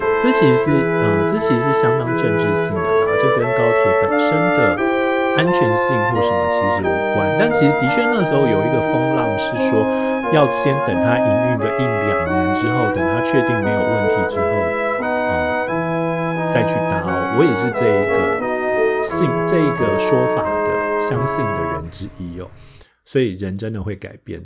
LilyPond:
<<
  \new Staff \with { instrumentName = "trumpet" } { \time 4/4 \tempo 4 = 88 c''4 b'4 a'4 b'4 | cis''8 d''8 e''4 f''4 g''4 | a''4 ais''4 g''4 f''4 | g''2 gis''2~ |
gis''4 e''4 fis''4 gis''4 | fis''4 e''4 fis''4 gis''4~ | gis''4 fis''4 e''4 dis''4 | cis''2 c''4 cis''4 | }
  \new Staff \with { instrumentName = "horn" } { \time 4/4 a'4 gis'4 a'4 gis'4 | a'8 b'8 cis''4 d''4 c''4~ | c''4 d''4 ais'2~ | ais'2 c''4 cis''4 |
dis''4 cis''4. b'4.~ | b'1~ | b'4. ais'8 gis'4 fis'4 | gis'4 a'4 gis'2 | }
  \new Staff \with { instrumentName = "trombone" } { \time 4/4 e'1~ | e'4 a'2 g'4 | f'2 dis'4. d'8 | dis'2. f'4 |
dis'4 gis'4 fis'4 e'4 | dis'4 e'4 dis'4 e'4 | dis'4 cis'4 b8 cis'8 dis'4 | e'4 dis'2 e'4 | }
  \new Staff \with { instrumentName = "tuba" } { \time 4/4 a4 e4 a4 e4 | a2 d'4 e'4 | f'4 ais4 g8 dis8 ais4 | dis4 dis'8 cis'8 c'4 ais4 |
c'4 cis'4 dis'4 e'4 | b8 a8 gis4 b4 e4~ | e4 fis4 gis8 ais8 b8 a8 | e4 fis4 gis4 cis4 | }
>>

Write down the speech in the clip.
这其实是呃，这其实是相当政治性的啦，这跟高铁本身的安全性或什么其实无关。但其实的确那时候有一个风浪是说，要先等它营运个一两年之后，等它确定没有问题之后，呃，再去搭哦。我也是这一个信这一个说法的相信的人之一哦。所以人真的会改变。